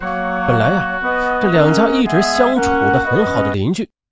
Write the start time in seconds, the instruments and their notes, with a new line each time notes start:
0.00 bassoon F#3, clarinet A#3, oboe F#4, flute C#5
1.01 bassoon B3, clarinet B3, flute D#5
1.52 bassoon A#3, clarinet C#4
2.03 bassoon G#3, clarinet B3, oboe G#4, flute E5
2.53 bassoon A#3, clarinet C#4, oboe F#4, flute F#5
3.04 bassoon B3, clarinet B3, flute D#5
3.27 clarinet C#4